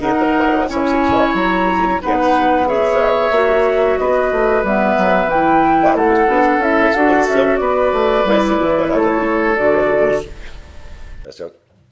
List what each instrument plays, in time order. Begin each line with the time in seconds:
0.00 bassoon D#4, clarinet D#4, oboe A#4, flute F#5
0.68 bassoon C#4, clarinet E4, oboe C#5, flute G#5
1.34 bassoon F#3, flute A#5
2.01 bassoon B3, clarinet D#4, oboe B4, flute F#5
2.66 clarinet G#4, oboe C#5, flute E5
3.30 bassoon A#3, clarinet F#4
3.97 bassoon B3, oboe B4, flute D#5
4.31 bassoon A3
4.63 bassoon G3, clarinet B3, flute E5
4.97 bassoon F#3
5.26 bassoon E3, clarinet E4, flute G5
5.94 bassoon A3, oboe A4, flute F#5
6.27 bassoon B3, clarinet D4
6.57 bassoon C#4, clarinet E4, flute E5
6.93 bassoon D4, clarinet F#4, flute F#5
7.27 bassoon C#4, flute E5
7.56 bassoon B3, oboe B4, flute D5
7.92 bassoon A3
8.24 bassoon G3, clarinet E4
8.61 bassoon E3
8.92 bassoon A3, oboe A4, flute C#5
9.56 bassoon D3, clarinet F#4, flute D5